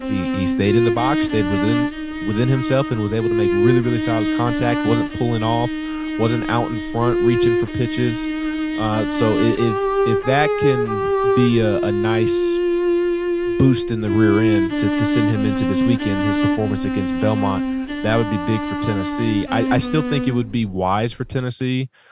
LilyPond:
\new Staff \with { instrumentName = "viola" } { \time 4/4 \tempo 4 = 94 c'4 f'8 dis'8 d'4 dis'4~ | dis'4 f'4 dis'4 d'4 | dis'2. f'4 | dis'2 d'4 g'4 |
gis'4 g'4 f'2~ | f'2 e'4 d'4 | c'4 d'4 c'2 | d'2~ d'8 c'8 b4 | }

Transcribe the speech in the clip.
He, he stayed in the box, stayed within within himself, and was able to make really really solid contact. wasn't pulling off, wasn't out in front reaching for pitches. Uh, so if if that can be a, a nice boost in the rear end to, to send him into this weekend. His performance against Belmont that would be big for Tennessee. I, I still think it would be wise for Tennessee